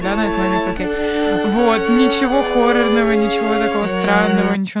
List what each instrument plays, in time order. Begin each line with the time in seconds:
0.00 cello A3, viola E4, violin C#5 A5
0.75 viola D4, cello D4, violin F#5
0.82 violin A4
1.55 cello C#4, viola A4, violin C#5
2.27 cello B3, viola G#4, violin D5
3.04 cello C#4, violin C#5 F5
3.79 cello F#3, viola A#4, violin F#5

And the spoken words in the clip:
да, на этом моменте, окей. Вот, ничего хоррорного, ничего такого странного, ничего